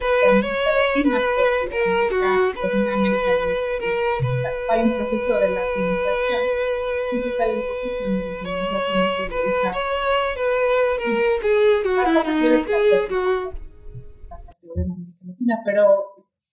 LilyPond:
\new Staff \with { instrumentName = "violin" } { \time 4/4 \tempo 4 = 142 b'4 cis''4. b'4. | ais'4 fis'4 b'2~ | b'4 ais'4 b'2~ | b'1~ |
b'1 | cis''2 b'4 cis''4~ | cis''8 b'4. ais'4 gis'4 | fis'8 e'8 dis'4 gis'4 fis'4 | }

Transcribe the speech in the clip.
que América Latina, porque América, pues mira, América no es latina. O sea, hay un proceso de latinización que implica la imposición de las lenguas latinas y de esa, pues, aparte que viene el francés, ¿no? O la categoría de América Latina, pero